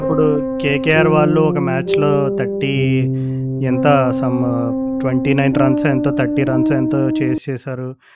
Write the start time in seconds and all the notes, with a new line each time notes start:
0.00 C4
0.94 F3
1.85 G3
2.75 C3
3.67 C4
5.52 D4
6.45 D#4